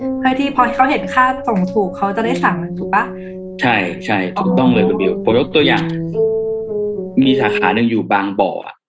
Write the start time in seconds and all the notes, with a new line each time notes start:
0.00 C4
0.58 C#4
2.23 F3
2.77 F#3
4.43 B3
4.72 A3
4.98 G3
5.28 F#3
5.59 E3
6.12 A3
6.67 G#3
6.95 F#3
7.23 G#3